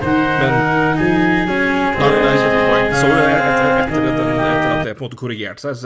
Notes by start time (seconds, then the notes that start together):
0.00 D#3 D#4 C5 F#5
0.47 A#4
0.97 F3 G#4 G#5
1.46 F#3 C#4
1.93 G#3 C4 D#5
2.90 C#3 C#4 F5
3.38 C4
3.87 D#3 A#3 D#5
4.36 G4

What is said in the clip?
Men Nei, men det er Eh, kjempepoeng. Så et, et, etter, at den, etter at det på en måte korrigerte seg, så